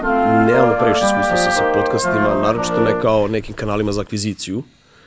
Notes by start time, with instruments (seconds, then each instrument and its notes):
0.00 bassoon A3, clarinet C4, oboe F4, flute F5
0.50 bassoon A#3, clarinet A#3, flute D5
0.77 bassoon A3
0.99 bassoon G3, oboe G4
1.29 bassoon F3
1.53 bassoon D#3, flute C5
2.02 bassoon F3, clarinet A3, oboe F4
2.29 oboe D#4
2.52 bassoon A#2, clarinet F3, oboe D4, flute A#4